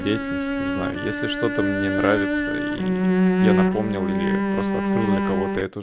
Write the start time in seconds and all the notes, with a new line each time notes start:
0.00 C#4
0.94 D4
2.78 F#3
3.71 G3